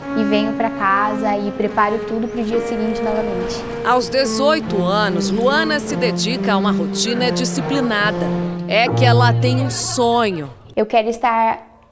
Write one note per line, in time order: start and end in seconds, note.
0.00 0.85 C#4
0.85 1.68 C4
1.68 2.53 G#3
2.55 4.22 A#3
4.22 4.64 A3
4.66 5.07 F3
5.07 5.47 G3
5.47 5.90 A3
5.92 6.33 F3
6.33 7.18 G3
7.18 7.60 F3
7.60 8.02 D#3
8.02 8.87 F3
8.89 9.74 A#2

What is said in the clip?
e venho para casa e preparo tudo para o dia seguinte novamente. Aos 18 anos, Luana se dedica a uma rotina disciplinada. É que ela tem um sonho. Eu quero estar